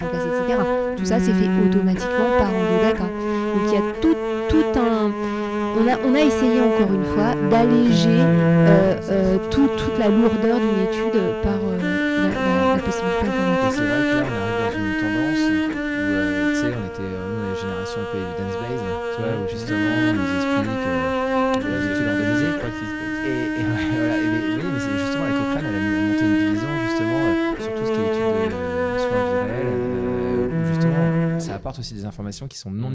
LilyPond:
\new Staff \with { instrumentName = "cello" } { \time 4/4 \tempo 4 = 61 b4 fis4 b8 a8 gis4 | a4 gis4 a4 d4 | e4 a2. | d'8 c'8 ais8 c'8 d'8 ais8 dis'4 |
d'4 ais2. | dis'8 cis'8 c'4 d'4 dis'4~ | dis'4 cis'4 dis'4 e'4 | a4 b4 b,4 e4 | }